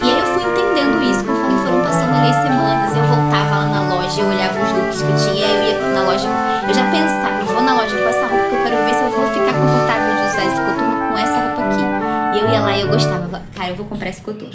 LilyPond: <<
  \new Staff \with { instrumentName = "flute" } { \time 4/4 \tempo 4 = 145 d''2. cis''4 | d''8 e''8 f''4 g''4 fis''4~ | fis''2 e''2 | d''2 e''4 fis''4 |
g''2 a''4 d''4 | g''4 fis''4 e''4 d''4 | g''2 a''8 g''8 fis''4 | e''8 fis''16 g''16 fis''4 e''4 d''4 | }
  \new Staff \with { instrumentName = "trumpet" } { \time 4/4 a'4 ais'2 a'4~ | a'1~ | a'4 fis'4 b'4 a'8 g'8 | fis'4 g'2 a'4 |
b'2 d''2~ | d''8 cis''8 d''4 cis''4 a'4 | d''4 c''8 ais'8 a'2 | b'4 a'4. g'8 fis'4 | }
  \new Staff \with { instrumentName = "saxophone" } { \time 4/4 f'2. e'4 | f'8 cis'8 d'4 e'4 d'4~ | d'2. cis'4 | a4 d'4 c'2 |
d'2 a'4 fis'4 | g'4 a'4. g'8 fis'4 | d'4 e'2 d'4~ | d'2 cis'4 a4 | }
  \new Staff \with { instrumentName = "double bass" } { \time 4/4 d'8 c'8 ais4 a8 g8 a8 g8 | f8 e8 d4 cis4 d4~ | d2 g4 a4 | d4 b4 c'4 a4 |
g2 fis4 b4 | e'4 d'4 a4 d4 | b4 c'4 cis'4 d'4 | g4 a4 a,4 d4 | }
>>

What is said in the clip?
E aí eu fui entendendo isso conforme foram passando ali as semanas. Eu voltava lá na loja, eu olhava os looks que eu tinha, e aí eu ia na loja. Com... Eu já pensava, eu vou na loja com essa roupa porque eu quero ver se eu vou ficar confortável de usar esse coturno com essa roupa aqui. E eu ia lá e eu gostava, cara, eu vou comprar esse coturno.